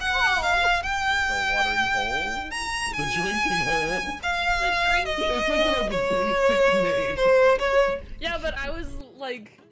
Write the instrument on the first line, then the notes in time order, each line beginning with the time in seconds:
violin
0.00 F#5
0.42 F5
0.82 G5
2.50 A#5
2.93 G#5
4.22 F5
5.05 D#5
5.90 C#5
7.16 C5
7.58 C#5